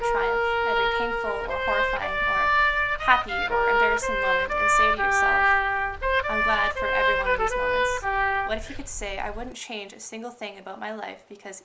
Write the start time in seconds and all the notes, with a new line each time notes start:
0.00 A#4
1.49 C5
2.01 D5
2.98 D#5
3.28 F5
3.50 A#4
4.01 C5
4.48 D5
4.97 G4
6.01 C5
6.23 D5
6.75 C5
7.25 B4
7.38 A4
7.50 B4
8.02 G4